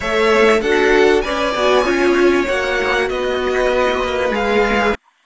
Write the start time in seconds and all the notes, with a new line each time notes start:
0.00 A3 A4 C#5 E5
0.61 D4 F#4 A4 F#5
1.21 C#4 B4 D5 G#5
1.55 B3 F#4
1.84 C#4 F4 C#5
2.47 A#3 F#4 F#5
3.09 B3 B4 D#5
4.03 A#3
4.30 G#3 G#4 F5